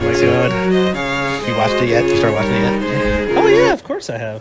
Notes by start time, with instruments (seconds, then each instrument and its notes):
0.00 cello C#4, viola F4, violin G#4 C#5
0.47 cello F#3, viola F#4, violin A#4
0.70 violin C5 D#5
0.93 cello C#3, viola G#4, violin C#5 F5
1.41 cello G#3, violin C5 D#5
1.66 viola F#4
1.84 cello C#3, viola F4, violin G#4 C#5
2.33 cello G3, viola D#4, violin A#4
2.79 cello G#3, violin G#4 C5
3.27 cello C#3, viola F4, violin A#4
3.49 violin C#5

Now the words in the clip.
oh my So, god. You watched it yet? You started watching it yet? Oh yeah, of course I have.